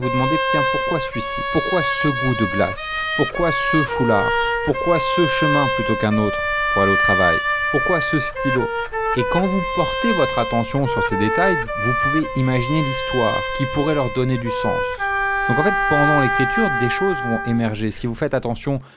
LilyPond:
\new Staff \with { instrumentName = "oboe" } { \time 4/4 \tempo 4 = 108 c''2 cis''2~ | cis''4 dis''4 cis''4 ais'4~ | ais'8 c''2~ c''8 d''4~ | d''2. c''8 ais'8 |
a'8 b'8 c''2~ c''8 ais'8 | a'4 d''4 c''2~ | c''2 b'4 g'4~ | g'1 | }